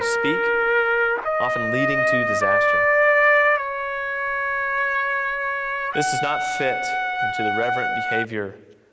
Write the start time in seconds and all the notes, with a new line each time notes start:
0.00 A#4
1.24 D#5
2.40 D5
3.57 C#5
5.93 F#5